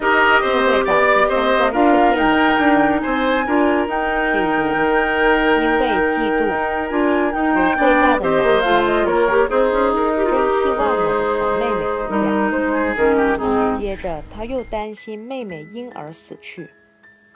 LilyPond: <<
  \new Staff \with { instrumentName = "flute" } { \time 4/4 \tempo 4 = 139 dis''2 d''4 dis''4 | f''4 g''2 gis''4~ | gis''4 g''2.~ | g''1 |
gis''4 g''2 dis''4 | f''8 dis''8 cis''4 c''4 ais'4~ | ais'4 c''2. | ais'4 c''4 ais'4 gis'4 | }
  \new Staff \with { instrumentName = "oboe" } { \time 4/4 ais'4 c''4 d''4 c''4 | ais'2. c''4 | ais'1~ | ais'1~ |
ais'4. c''8 d''4 c''4~ | c''4 ais'4 dis'2~ | dis'1~ | dis'4. gis'4 g'8 dis'4 | }
  \new Staff \with { instrumentName = "clarinet" } { \time 4/4 g'1 | f'4 dis'2. | f'4 dis'2.~ | dis'1 |
f'4 dis'4 d'4 g'4 | f'4. g'8 gis'4. g'16 f'16 | g'4 gis'2. | dis'2 cis'4 c'4 | }
  \new Staff \with { instrumentName = "bassoon" } { \time 4/4 dis'4 c'4 b4 c'4 | d'4 dis'4 d'4 c'4 | d'4 dis'2 dis4~ | dis2. dis'4 |
d'4 dis'4 b4 c'8 ais8 | a4 ais4 c'8 cis'8 dis'4~ | dis'4 gis2. | g4 gis4 dis4 gis,4 | }
>>